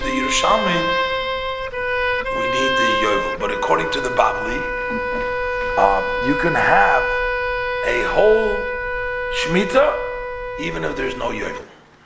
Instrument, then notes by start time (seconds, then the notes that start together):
oboe
0.00 C5
1.72 B4
2.24 C5
3.39 B4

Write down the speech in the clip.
the Yerushalmi, we need the Yovel. But according to the Babli, uh, you can have a whole Shemitah even if there's no Yovel.